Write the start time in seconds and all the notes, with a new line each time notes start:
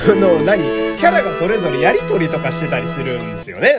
0.00 A2 C#4 E4 A4
0.48 A3 E4 A4 C#5
0.97 G3 G4 B4 E5
1.24 A3
1.47 B3 F#4 D#5
1.96 E3 G#4 E5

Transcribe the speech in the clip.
の、何？キャラがそれぞれやりとりとかしてたりするんですよね。